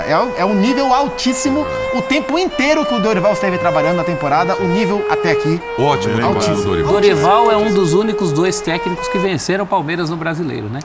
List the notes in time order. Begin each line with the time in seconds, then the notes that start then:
0.00 B4
1.22 C5
2.50 D5
3.09 C5
4.32 A#4
4.95 G#4
5.60 A#4
6.20 G#4
8.65 A#4
8.95 B4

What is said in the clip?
É, é um nível altíssimo é o tempo inteiro que o Dorival esteve trabalhando na temporada, o nível até aqui. Ótimo, né, altíssimo. Dorival. Dorival é um dos únicos dois técnicos que venceram o Palmeiras no Brasileiro, né?